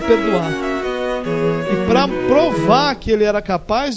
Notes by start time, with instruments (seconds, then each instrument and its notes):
0.00 cello C#4, viola E4, violin A#4 E5
0.22 violin G#4
0.40 cello A#3, viola C#4, violin F#4 F#5
0.61 violin E5
0.82 cello B3, viola B3, violin D#5
1.23 cello E3, violin G#4 C#5
1.65 cello F#3, viola A#3, violin F#4
1.86 violin E4
2.05 cello B2, viola F#3, violin D#4 B4
2.49 cello E3, viola G#3, violin E4